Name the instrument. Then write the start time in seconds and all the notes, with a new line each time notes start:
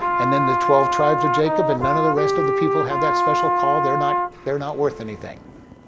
trombone
0.00 F4
1.43 D#4
1.81 F4
2.16 G4
2.88 F4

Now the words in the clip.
and then the 12 tribes of Jacob, and none of the rest of the people have that special call. They're not, they're not worth anything